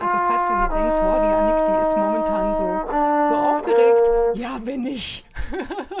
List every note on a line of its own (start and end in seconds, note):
0.00 0.70 F4
0.70 2.87 D#4
2.90 3.63 D4
3.64 4.36 A#3